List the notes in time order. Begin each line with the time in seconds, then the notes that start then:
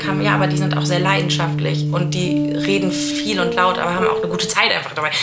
0.00 D3
2.24 D4
3.37 A#3
3.97 A3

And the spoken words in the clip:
kam, ja, aber die sind auch sehr leidenschaftlich und die reden viel und laut, aber haben auch eine gute Zeit einfach dabei.